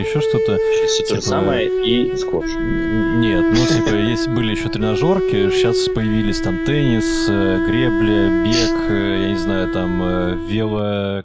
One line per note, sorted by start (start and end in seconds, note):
0.00 1.20 A4
1.22 2.39 F#4
2.39 4.79 E4
4.79 5.96 F#4
5.96 10.76 E4